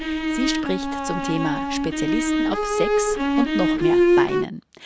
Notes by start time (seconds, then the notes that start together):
0.00 D#4
0.63 C#4
1.91 D#4
2.52 G#4
3.16 C#4
3.45 D#4
3.80 F4
4.28 F#4